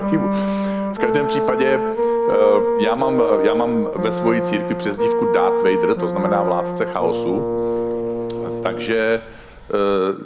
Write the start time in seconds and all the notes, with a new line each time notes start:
0.00 G3
0.95 A3
1.95 A#3
2.97 D#3
3.94 F3
4.97 A#3
5.95 F3
6.96 A#2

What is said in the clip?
chybu. V každém případě eh, já mám, já mám ve svoji církvi přezdívku Darth Vader, to znamená vládce chaosu, takže eh,